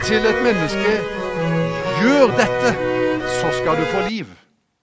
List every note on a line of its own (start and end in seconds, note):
0.00 0.23 B3
0.00 0.46 F#4
0.00 0.67 B4
0.00 1.36 D#5
0.23 0.46 A#3
0.46 0.67 G#3
0.46 0.67 G#4
0.67 0.90 G3
0.67 0.90 A#4
0.67 0.90 C#5
0.90 1.14 G#3
0.90 1.84 G#4
0.90 1.81 B4
1.14 1.36 F#3
1.36 1.82 E3
1.36 2.28 C#5
1.82 2.28 F#3
1.82 2.76 F#4
1.82 2.27 A#4
2.27 3.19 B2
2.27 2.72 B4
2.27 2.74 D#5
2.72 3.19 D#4
2.72 3.18 F#4
2.72 3.19 B4
3.19 3.66 B3
3.19 3.65 F#4
3.19 4.09 B4
3.19 3.65 D#5
3.67 3.90 A#3
3.67 4.09 G#4
3.67 4.09 F5
3.90 4.09 G#3